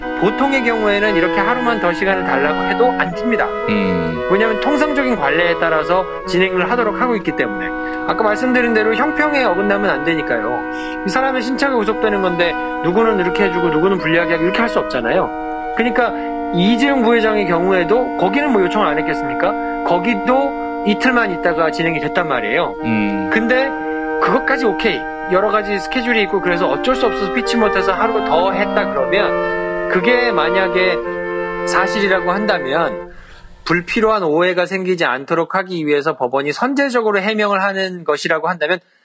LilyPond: <<
  \new Staff \with { instrumentName = "flute" } { \time 4/4 \tempo 4 = 58 fis''4 gis''4 fis''4 e''4 | dis''4 cis''2 b'4~ | b'2.~ b'8 fis''8~ | fis''4. dis''4 fis''4 f''8~ |
f''1~ | f''2 g''2~ | g''2. f''8 dis''8 | d''8 dis''8 d''4 c''2 | }
  \new Staff \with { instrumentName = "oboe" } { \time 4/4 b'2 ais'4 b'4~ | b'2 ais'4 fis'4~ | fis'2.~ fis'8 b'8~ | b'8 ais'4 b'4 ais'4.~ |
ais'1~ | ais'1~ | ais'2 dis''8 d''8 c''8 ais'8 | a'4 ais'4 a'2 | }
  \new Staff \with { instrumentName = "clarinet" } { \time 4/4 dis'4 e'8 dis'8 cis'4 gis'4 | fis'4 gis'4 fis'8 e'8 dis'4~ | dis'1~ | dis'2.~ dis'8 d'8~ |
d'1~ | d'2 dis'2~ | dis'4. f'8 g'4 c'4 | f'1 | }
  \new Staff \with { instrumentName = "bassoon" } { \time 4/4 b,4 e4 fis4 gis8 ais8 | b4 e4 fis4 b,4~ | b,2.~ b,8 b8~ | b8 ais4 gis4 dis4 ais8~ |
ais1~ | ais2 dis'4 dis4 | dis'4. d'8 c'8 ais8 a8 g8 | f4 ais4 f2 | }
>>